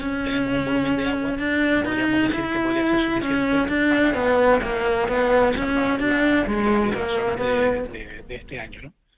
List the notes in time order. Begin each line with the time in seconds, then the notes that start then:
0.00 C#4
1.38 D4
1.85 D#4
2.32 E4
3.22 C#4
3.68 D4
4.14 B3
4.62 A#3
5.08 B3
5.56 C#4
5.99 D4
6.46 G#3
6.93 A#3
7.38 B3